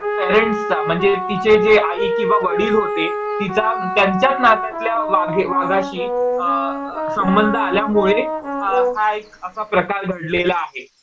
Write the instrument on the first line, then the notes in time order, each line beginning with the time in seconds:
trombone
0.00 G#4
0.98 F#4
1.47 G#4
1.96 A#4
2.47 G#4
3.48 F#4
4.71 E4
4.95 D#4
5.45 C#4
5.94 B3
6.43 C#4
6.94 D#4
7.21 C#4
7.93 D#4
8.43 C#4
8.70 B3